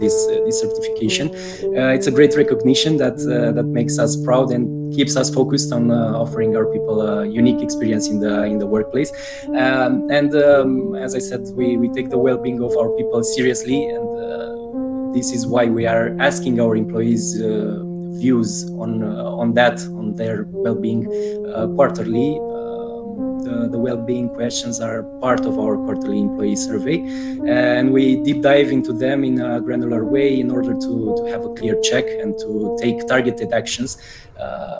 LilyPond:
\new Staff \with { instrumentName = "tuba" } { \time 4/4 \tempo 4 = 57 a4 fis8 g8 a4 d4~ | d2 a4 d'4 | cis'4 d'4 g4 c'8 ais8 | a4 ais4 c'4 f4~ |
f2.~ f8 g8 | gis8 f8 ais4 c'8 cis'4. | c'2 d'4 dis'4~ | dis'8 d'8 c'8 ais8 a4 ais4 | }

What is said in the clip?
this uh, this certification. It's a great recognition that that makes us proud and keeps us focused on offering our people a unique experience in the in the workplace. Um, and um, as I said, we we take the well-being of our people seriously and this is why we are asking our employees uh, views on uh, on that on their well-being uh, quarterly um, the, the well-being questions are part of our quarterly employee survey and we deep dive into them in a granular way in order to, to have a clear check and to take targeted actions uh,